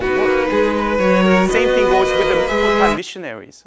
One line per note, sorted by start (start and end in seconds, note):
0.00 0.24 B3
0.00 0.99 D#4
0.00 0.46 F#4
0.00 0.98 B4
0.24 0.49 A#3
0.50 0.98 G#3
0.50 0.75 G#4
0.78 1.23 B4
0.98 1.48 F#3
0.98 2.48 F#4
0.98 1.48 C#5
1.23 1.47 A#4
1.47 2.01 B3
1.47 2.96 B4
1.47 2.47 D#5
2.01 2.50 A#3
2.47 2.98 G#3
2.47 2.97 G#4
2.47 2.96 E5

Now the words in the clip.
work. Same thing goes with the full time missionaries,